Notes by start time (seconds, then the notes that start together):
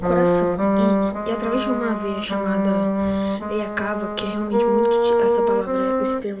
0.01 F3
0.57 G3
1.13 G#3
2.28 G3
3.39 G#3
4.51 A#3
5.65 C4